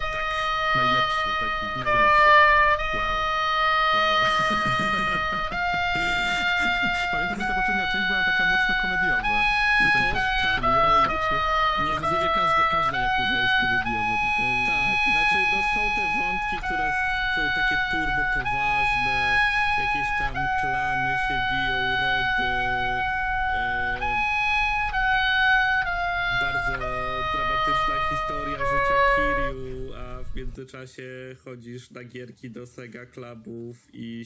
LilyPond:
\new Staff \with { instrumentName = "oboe" } { \time 4/4 \tempo 4 = 65 dis''2 d''4 dis''4~ | dis''2 f''2 | fis''2 gis''4 fis''8 e''8 | dis''4 e''4 fis''4 gis''4~ |
gis''2 fis''2 | gis''2 fis''2~ | fis''2 gis''4 fis''4 | f''4 dis''2 cis''4 | }